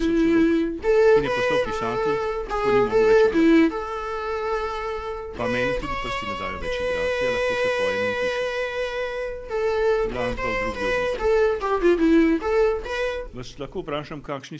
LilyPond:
\new Staff \with { instrumentName = "viola" } { \time 4/4 \tempo 4 = 145 e'2 a'4 b'4 | a'2 gis'4 a'4 | e'4 a'2.~ | a'4 b'4 cis''2 |
b'1~ | b'2. a'4~ | a'8 b'8 c''4 b'4 a'4 | g'8 f'8 e'4 a'4 b'4 | }